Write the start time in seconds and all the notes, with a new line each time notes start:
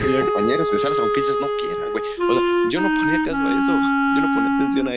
0.00 G#4
2.17 F4
2.73 D#4
3.29 C#4